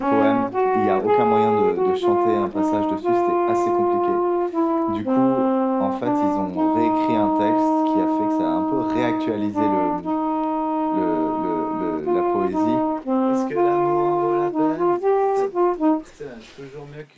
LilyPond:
\new Staff \with { instrumentName = "saxophone" } { \time 4/4 \tempo 4 = 120 cis'4 fis'4 gis'4. fis'8 | f'4 dis'4 f'2~ | f'4 e'4 c'2 | d'4 dis'2.~ |
dis'2. d'4 | dis'1 | f'4 dis'4 c'4 f'4~ | f'4 dis'8 f'8 g'4 f'8 dis'8 | }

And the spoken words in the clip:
poème, il n'y a aucun moyen de, de chanter un passage dessus, c'était assez compliqué. Du coup, en fait, ils ont réécrit un texte qui a fait que ça a un peu réactualisé le, le, le- le- la poésie. Est-ce que l'amour en vaut la peine? Toujours mieux